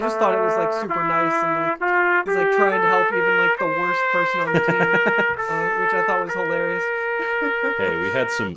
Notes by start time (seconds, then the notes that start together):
0.00 A3
0.89 E4
1.80 F4
2.26 G4
2.71 A4
3.11 A#4
3.58 C5
4.46 A#4
5.37 A4
6.28 A#4